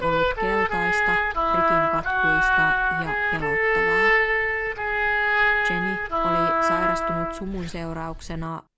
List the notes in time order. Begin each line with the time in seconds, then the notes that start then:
0.00 B4
0.36 A4
0.69 G#4
1.34 E4
2.04 F#4
3.05 G#4
3.40 A4
4.77 G#4
6.09 E4